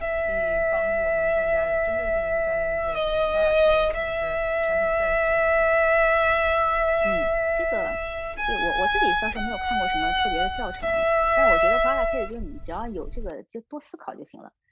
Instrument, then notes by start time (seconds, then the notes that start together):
violin
0.00 E5
2.94 D#5
3.93 E5
8.36 G#5
9.35 F#5
10.82 E5